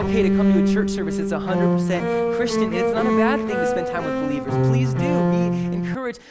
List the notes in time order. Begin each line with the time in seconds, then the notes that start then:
0.00 G3
1.48 F3
1.99 A#3
2.49 A3
2.71 A#3
2.99 A3
3.48 B3
3.99 C4
4.49 C3
4.96 F3